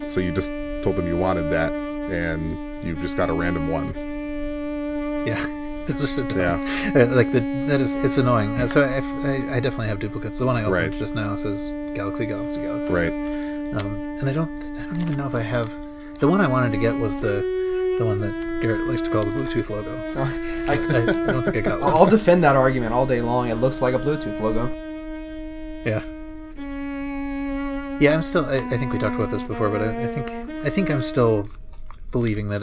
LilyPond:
\new Staff \with { instrumentName = "viola" } { \time 4/4 \tempo 4 = 61 d'2. cis'4 | d'2 cis'2~ | cis'2 d'2~ | d'1~ |
d'8 cis'4 fis'4 e'4. | dis'8 e'2 dis'4.~ | dis'2. cis'4~ | cis'4 b4 ais4 dis'4 | }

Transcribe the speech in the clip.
So you just told them you wanted that, and you just got a random one. Yeah, those are so dumb. Yeah. Uh, like the that is it's annoying. Uh, so I, I I definitely have duplicates. The one I opened Right. just now says Galaxy, Galaxy, Galaxy. Right. Um, and I don't I don't even know if I have the one I wanted to get was the the one that Garrett likes to call the Bluetooth logo. Oh, I, I, I don't think I got one. I'll defend that argument all day long. It looks like a Bluetooth logo. Yeah. Yeah, I'm still. I, I think we talked about this before, but I, I think I think I'm still believing that